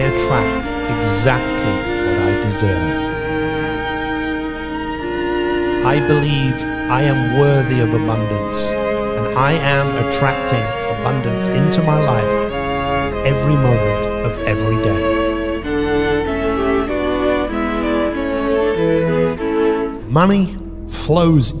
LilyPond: <<
  \new Staff \with { instrumentName = "violin" } { \time 4/4 \tempo 4 = 96 f''1 | g''2.~ g''8 ais''8~ | ais''4. gis''8 g''2~ | g''4 dis''2 f''4~ |
f''2 dis''2 | f''4 dis''2 cis''4~ | cis''4 fis''4 e''4 d''4 | e''8 d''8 cis''4 b'4 a'4 | }
  \new Staff \with { instrumentName = "violin" } { \time 4/4 c''4 ais'2.~ | ais'1~ | ais'1~ | ais'4 c''2 cis''4~ |
cis''2. c''4 | cis''4 c''2 cis''4~ | cis''4 a'4. g'8 fis'4 | e'4. a'4 gis'8 e'4 | }
  \new Staff \with { instrumentName = "viola" } { \time 4/4 f'8 c'8 d'4 dis'4 f'4 | dis'1 | f'2 dis'2~ | dis'2 gis'2~ |
gis'4 ais'2 gis'4~ | gis'2. e'4~ | e'4 d'4 cis'4 d'4 | b4 cis'8. d'16 e'8 b8 cis'4 | }
  \new Staff \with { instrumentName = "cello" } { \time 4/4 a4 ais4 c'4 d'4 | dis'4 dis4 dis'2 | d'2 dis'2 | dis4 gis2 cis'4~ |
cis'8 c'8 ais8 gis8 fis4 gis4 | cis4 gis2 a4~ | a4 d4 a4 b4 | gis4 a4 e4 a4 | }
>>